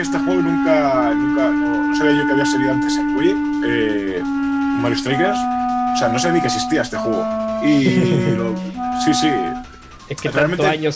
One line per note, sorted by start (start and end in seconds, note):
0.00 0.90 C#4
0.90 4.13 D4
4.15 5.05 C#4
5.05 6.90 B3
6.90 7.81 A3
7.81 8.74 F#3
8.74 9.66 B3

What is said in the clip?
este juego nunca, nunca, no, sabía yo que había salido antes en Wii, eh, Mario Strikers, o sea, no sé ni que existía este juego. Y sí, sí. Es que tantos años